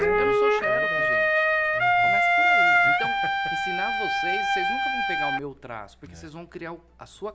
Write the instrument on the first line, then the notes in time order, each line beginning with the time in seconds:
trumpet
0.00 G#4
0.61 D#5
1.79 F5
2.98 G5